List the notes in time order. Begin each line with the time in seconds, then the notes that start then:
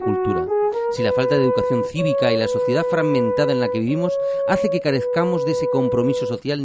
0.00 F#4
0.47 G#4
0.72 A#4
0.96 B4
1.95 C#5
2.40 B4
3.87 C#5
4.85 B4